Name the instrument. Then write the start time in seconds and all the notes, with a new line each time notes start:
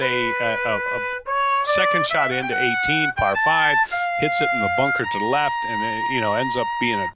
trumpet
0.00 B4
1.25 C#5
1.66 D5
2.09 E5
2.31 F#5
2.42 G5
2.51 F#5
3.16 G5
3.34 A5
3.91 F5
5.03 A#5